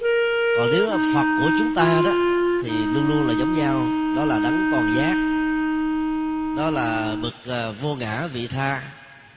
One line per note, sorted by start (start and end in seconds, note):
0.00 0.88 A#4
0.88 1.76 D#4
1.76 2.64 F4
2.65 7.28 D#4